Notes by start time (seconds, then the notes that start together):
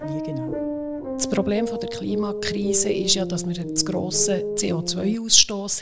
0.00 D#4
0.51 D4
1.03 C4
1.55 A#3
2.08 G#3
2.63 G3
3.14 F3
3.59 D#3
4.11 G#3
4.64 F3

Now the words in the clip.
Wie genau? Das Problem der Klimakrise ist ja, dass wir einen grossen CO2-Ausstoß